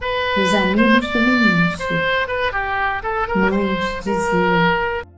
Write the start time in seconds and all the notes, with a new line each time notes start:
0.01 B4
0.77 C5
1.01 D5
1.79 C5
2.27 B4
2.52 G4
3.02 A4
3.27 A#4
3.51 C5
4.05 A#4